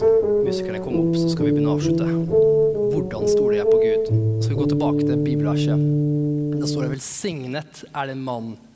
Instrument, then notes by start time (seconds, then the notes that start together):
tuba
0.00 A3
0.21 G#3
0.44 F#3
0.92 E3
1.39 D3
1.81 E3
2.30 A3
2.73 G#3
2.94 F#3
3.19 G#3
3.63 A3
4.08 A2
4.57 D3